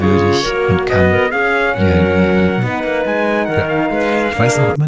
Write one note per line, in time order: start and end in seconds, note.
0.00 0.45 C#3
0.00 0.44 F4
0.00 0.42 G#4
0.00 0.86 C#5
0.42 0.89 A#3
0.42 1.31 F#4
0.42 0.85 A#4
0.88 1.32 B3
0.88 1.10 B4
0.88 1.31 D#5
1.11 1.30 A#4
1.30 1.75 C#4
1.30 2.60 C#4
1.30 1.73 G#4
1.30 1.74 F5
1.74 2.62 F#3
1.74 2.64 A#4
1.74 3.03 F#5
2.60 2.83 B3
2.60 4.33 D#4
2.60 3.47 B4
2.83 3.05 A#3
3.05 3.48 G#3
3.05 3.45 G#5
3.45 3.90 D#3
3.45 3.90 A#4
3.45 3.66 F#5
3.68 4.76 F5
3.90 4.32 G#3
3.90 4.35 B4
4.32 4.75 A#3
4.32 4.76 D4
4.32 4.55 A#4
4.55 4.76 G#4